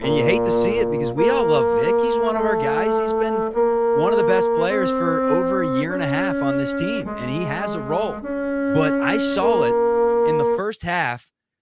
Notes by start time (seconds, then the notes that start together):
0.00 A#2
1.16 A#3
2.33 A3
3.53 A#3
4.67 C4
5.88 C#4
7.04 G#3
8.21 C#4
9.40 A#3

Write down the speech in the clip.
And you hate to see it because we all love Vic. He's one of our guys. He's been right. one of the best players for over a year and a half on this team, and he has a role. But I saw it in the first half.